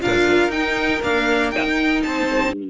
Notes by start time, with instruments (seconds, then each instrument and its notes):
0.00 cello D4, viola F4, violin A#4 F5
0.48 cello D#4, viola D#4, violin G5
1.01 viola A#3, cello D4, violin F5
1.51 cello D#4, viola D#4, violin G5
2.03 cello C4, violin C5 A5